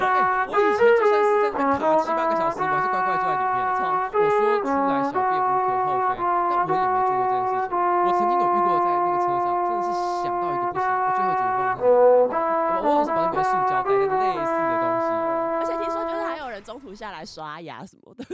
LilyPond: \new Staff \with { instrumentName = "trombone" } { \time 4/4 \tempo 4 = 117 fis'4 gis'8 ais'8 gis'4 cis'8 dis'8 | e'4 fis'2. | gis'4 cis'4 fis'2 | f'4 fis'2 f'4~ |
f'1~ | f'4 fis'2 b4 | e'4 d'8 e'8 fis'4 g'8 fis'8 | e'1 | }